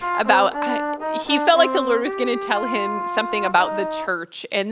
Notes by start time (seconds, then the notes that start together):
0.00 F4
0.24 C4
0.53 D4
1.00 D#4
1.27 D4
1.54 C4
2.05 G4
2.52 F4
3.57 D#4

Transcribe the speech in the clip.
about uh, he felt like the Lord was going to tell him something about the church, and